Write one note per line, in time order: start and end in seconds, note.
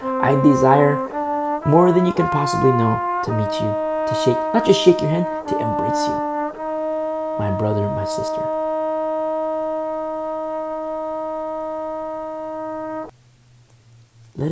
0.00 1.09 C4
1.10 1.61 D4
1.61 2.16 E4
2.18 3.27 F4
3.28 5.44 D#4
5.44 6.53 D4
6.54 13.08 D#4